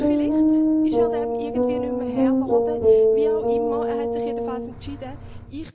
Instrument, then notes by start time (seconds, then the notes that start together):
tuba
0.00 D4
0.29 D#4
0.91 A#3
1.54 B3
2.15 C4
2.49 A#3
2.81 A3
3.41 A#3